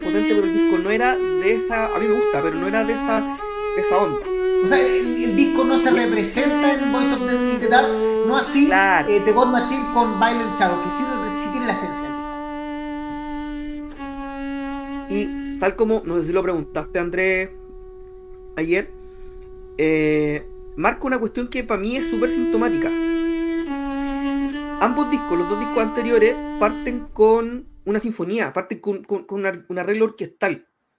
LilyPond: \new Staff \with { instrumentName = "viola" } { \time 4/4 \tempo 4 = 71 dis'8 e'8 fis'4 gis'4 cis'4 | gis'4 fis'4 e'4. d'8 | cis'8 b8 a4 d'2~ | d'1~ |
d'8 cis'2 fis'4.~ | fis'1~ | fis'2 e'2 | cis'4 d'2. | }